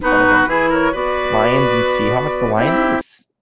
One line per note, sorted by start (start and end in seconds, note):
0.01 0.46 B3
0.01 0.47 D#4
0.01 0.48 F#4
0.01 0.71 B4
0.46 0.92 E3
0.46 0.92 E4
0.46 0.69 G#4
0.69 0.92 A#4
0.69 0.94 C#5
0.92 2.56 B3
0.92 2.55 F#4
0.92 2.55 B4
0.92 2.54 D5
2.54 3.01 C4
2.54 3.01 E4
2.54 3.01 G4
2.54 3.01 E5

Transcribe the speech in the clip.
front of him. Lions and Seahawks. The Lions made this